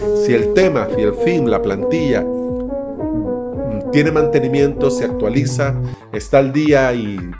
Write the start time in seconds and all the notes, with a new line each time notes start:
0.00 G#3
0.59 C#4
0.89 B3
1.16 A#3
1.79 B3
2.67 C#4
2.99 D#4
3.25 B3
3.56 C#4
3.85 B3
4.15 A#3
4.76 B3
5.35 B2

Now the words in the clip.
Si el tema, si el fin, la plantilla mm, tiene mantenimiento, se actualiza, está al día y